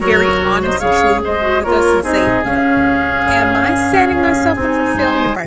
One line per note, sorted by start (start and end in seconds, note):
0.00 0.81 F#3
0.00 0.79 F#4
0.00 0.61 A#4
0.00 0.59 C#5
0.61 0.79 C5
0.61 0.79 D#5
0.79 1.23 C#3
0.79 1.40 G#4
0.79 1.20 C#5
0.79 1.20 F5
1.24 1.64 G#3
1.24 1.63 C5
1.24 1.62 D#5
1.40 1.61 F#4
1.62 2.03 A#3
1.62 2.02 F4
1.62 2.03 A#4
1.62 2.03 C#5
2.02 2.43 C4
2.02 2.42 D#4
2.02 4.96 G#4
2.02 2.44 D#5
2.44 4.56 C#4
2.44 3.24 C#4
2.44 4.56 F5
3.24 4.13 C#3
4.13 4.53 C#4
4.56 4.96 C4
4.56 5.36 D#4
4.56 5.36 G#5
4.96 5.36 G#3
4.96 5.36 C5